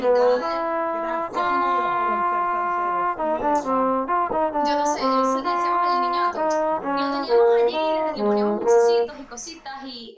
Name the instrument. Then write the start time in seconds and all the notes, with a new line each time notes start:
trombone
0.00 B3
0.40 E4
1.35 F4
3.17 D#4
3.41 D4
3.64 C4
4.07 F4
4.32 D#4
4.52 D4
5.00 C4
5.43 F4
6.36 D#4
6.82 C#4
7.27 A#3
7.72 D#4
8.16 G#3
8.62 A#3